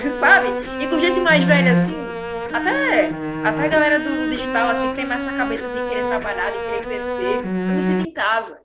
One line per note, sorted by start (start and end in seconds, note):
0.00 0.62 B3
0.66 1.27 C4
1.28 1.89 F3
1.89 2.49 A#3
2.49 3.10 D#4
3.10 3.72 D#3
3.74 4.36 D#4
4.37 4.95 C4
4.95 5.57 C#4
5.60 6.21 B3
6.22 6.83 A#3
6.83 7.43 B3
7.43 8.05 F#3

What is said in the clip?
Sabe? E com gente mais velha assim, até, até a galera do, do, digital, assim, que tem mais essa cabeça de querer trabalhar, de querer crescer, eu me sinto em casa.